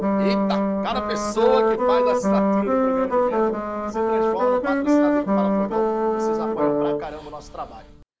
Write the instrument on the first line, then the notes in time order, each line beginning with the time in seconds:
bassoon
0.00 G3
0.91 G#3
1.35 A3
1.76 B3
2.22 G3
2.65 C4
3.09 B3
3.30 A3
3.51 G#3
3.92 A3
4.38 B3
4.62 C#4
4.84 D4
5.25 G3
5.69 A3
6.56 D3